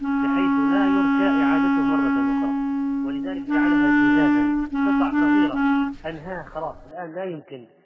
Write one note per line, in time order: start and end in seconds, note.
0.00 3.47 C#4
3.47 4.67 D4
4.70 5.10 C#4
5.10 5.50 D4
5.50 5.90 C#4